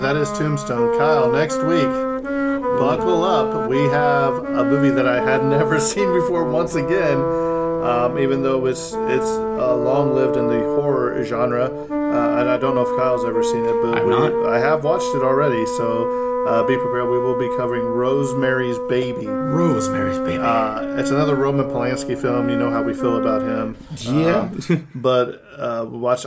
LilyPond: \new Staff \with { instrumentName = "bassoon" } { \time 4/4 \tempo 4 = 81 gis4 ais4 c'4 cis'8 b8 | a4 b4 cis'4 a4 | b8 b,8 e2. | a4 d2. |
d'4 b4 ais2 | b1~ | b2 c'2 | cis'4 cis4 cis'4 c'4 | }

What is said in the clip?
That is Tombstone. Kyle, next week, buckle up. We have a movie that I had never seen before once again, um, even though it's it's uh, long lived in the horror genre. Uh, and I don't know if Kyle's ever seen it, but we. I have watched it already. So uh, be prepared. We will be covering Rosemary's Baby. Rosemary's Baby. Uh, it's another Roman Polanski film. You know how we feel about him. Yeah. Um, but uh, watch.